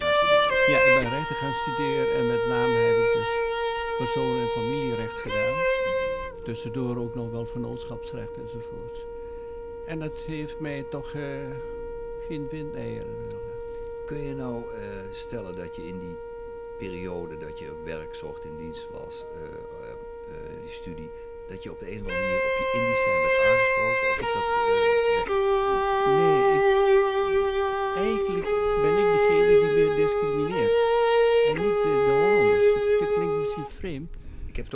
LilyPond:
\new Staff \with { instrumentName = "violin" } { \time 4/4 \tempo 4 = 57 d''8 c''8 ais'2.~ | ais'4 c''4 ais'2~ | ais'1~ | ais'1~ |
ais'1~ | ais'4 c''2 ais'4 | g'2. gis'4~ | gis'4 ais'4 gis'2 | }